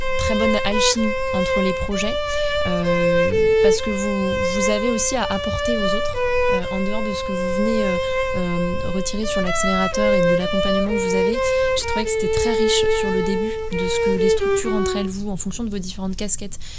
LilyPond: \new Staff \with { instrumentName = "violin" } { \time 4/4 \tempo 4 = 127 c''4. b'8 c''2 | d''2 c''4 a'4 | c''2. d''4~ | d''4 b'4 c''2~ |
c''2.~ c''8 d''8 | e''4 c''4 d''4 ais'4 | c''4 ais'8 a'2~ a'8~ | a'4 ais'4 a'8 g'8 fis'4 | }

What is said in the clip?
très bonne alchimie entre les projets euh, parce que vous, vous avez aussi à apporter aux autres. Euh, en dehors de ce que vous venez euh, retirer sur l'accélérateur et de l'accompagnement que vous avez, j'ai trouvé que c'était très riche sur le début de ce que les structures entre elles, vous, en fonction de vos différentes casquettes,